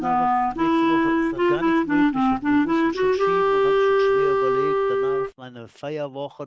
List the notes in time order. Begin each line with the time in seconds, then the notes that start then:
0.00 B3
0.55 E4
1.35 F4
1.58 E4
1.85 D4
2.11 C4
2.41 D4
2.65 E4
2.94 F#4
3.17 G4